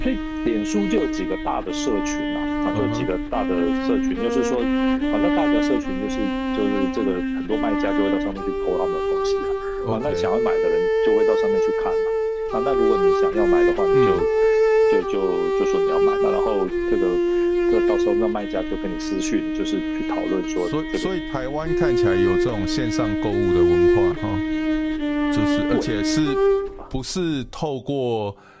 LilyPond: \new Staff \with { instrumentName = "viola" } { \time 4/4 \tempo 4 = 72 dis'2 d'2 | c'4 ais8 c'8 d'4 c'4~ | c'4 d'4 g'2 | a'2. g'4 |
f'8 g'8 a'4 g'2 | f'2 dis'2~ | dis'2 f'4 dis'4 | f'4 dis'4 d'4 dis'8 g'8 | }